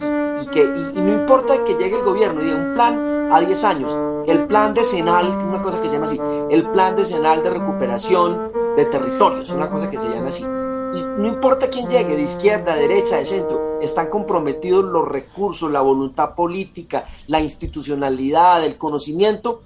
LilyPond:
\new Staff \with { instrumentName = "bassoon" } { \time 4/4 \tempo 4 = 127 d'4 cis'4 d'4 ais4 | b4 cis'4 d'2 | d4 d'8 cis'8 b8 a8 g4 | a4 d4 a4 ais4 |
g4 a4 ais4 c'4 | f8 g8 a8 f8 c'2~ | c'4 f2 ais4 | dis1 | }